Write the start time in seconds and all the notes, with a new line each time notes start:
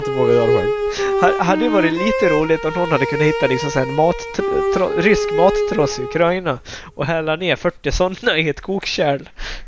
0.00 G#4
0.96 G4
1.46 D#4
1.95 C5
2.41 A#4
4.38 G4
4.86 G#4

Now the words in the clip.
inte vågar göra det själv. Ha- Hade det varit lite roligt om någon hade kunnat hitta liksom så en mat, tro, rysk mattross i Ukraina och hälla ner 40 sådana i ett kokkärl.